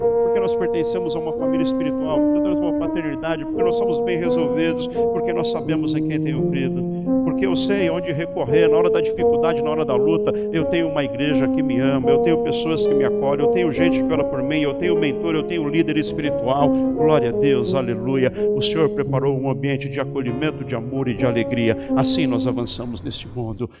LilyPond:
\new Staff \with { instrumentName = "tuba" } { \time 4/4 \tempo 4 = 85 ais2 c'4 d'4 | dis'4 ais4 b4 ais4 | dis4 f4 c'4 cis'4 | a4 ais4 gis4 cis'4 |
c'4 ais4 gis4 ais8 c'8 | cis'4 gis2 cis'8 c'8 | ais8 gis8 fis4 gis4 cis4~ | cis2 cis'4 c'4 | }